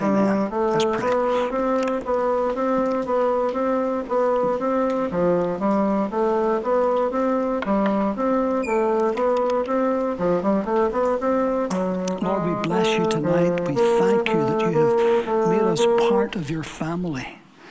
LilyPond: \new Staff \with { instrumentName = "bassoon" } { \time 4/4 \tempo 4 = 118 g4 a4 b4 c'4 | b4 c'4 b4 c'4 | b4 c'4 f4 g4 | a4 b4 c'4 g4 |
c'4 a4 b4 c'4 | f8 g8 a8 b8 c'4 fis4 | gis4 a4 f4 ais4 | a4 ais4 a4 ais4 | }